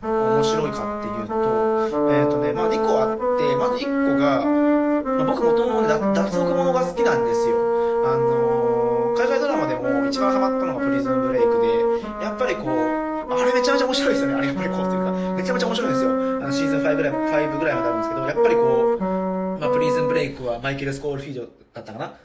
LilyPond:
\new Staff \with { instrumentName = "bassoon" } { \time 4/4 \tempo 4 = 95 a4 gis4 a4 d4 | a4 b4 cis'4 d'4 | c'8 ais8 a8 g8 f4 ais4~ | ais2. dis'8 cis'8 |
c'4 cis'8 c'8 ais4 gis4 | dis'4 b4 cis'4 fis4~ | fis4 c'4 cis'4 dis'4 | e'4 ais4 fis4 b4 | }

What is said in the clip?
面白いかっていうと、えっ、とね、まあ2個あって、まず1個が、まあ、僕もともとね、脱獄ものが好きなんですよ。あのー海外ドラマでも一番ハマったのがプリズンブレイクで、やっぱりこう、あれめちゃめちゃ面白いですよね。あれやっぱりこうというか、めちゃめちゃ面白いんですよ。あの、シーズン5ぐらい、5ぐらいまであるんですけど、やっぱりこ う、まあ、プリズンブレイクはマイケル・スコールフィールドだったかな？